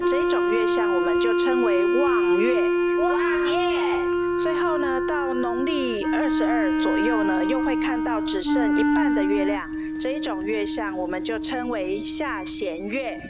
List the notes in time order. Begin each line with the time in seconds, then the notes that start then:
0.00 F4
5.99 D#4
8.43 D4
9.59 D#4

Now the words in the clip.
这一种月相，我们就称为望月。望月。最后呢，到农历二十二左右呢，又会看到只剩一半的月亮，这一种月相我们就称为下弦月。